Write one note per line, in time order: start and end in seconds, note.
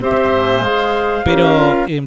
0.00 0.60 C4
0.00 0.63 G4
0.00 1.26 C5
0.00 0.62 E5
0.60 1.22 G#3
0.60 1.24 G#4
0.60 1.87 F5
1.24 1.88 C#4
1.24 1.55 G4
1.24 1.88 A#4
1.55 1.86 F4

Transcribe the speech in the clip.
importa nada. Pero eh,